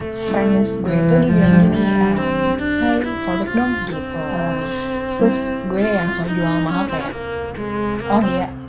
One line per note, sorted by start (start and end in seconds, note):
0.00 0.86 A3
0.87 1.28 E3
1.28 1.71 F3
1.75 2.17 G3
2.17 2.58 C4
2.58 3.02 D4
3.04 3.46 E4
3.46 3.89 F4
3.91 5.81 C4
5.81 6.24 F4
6.27 6.69 D#4
6.69 6.89 C#4
6.89 7.00 C4
7.00 7.10 C#4
7.11 7.54 A#3
7.57 8.00 G#3
8.00 8.21 A#3
8.21 8.43 C4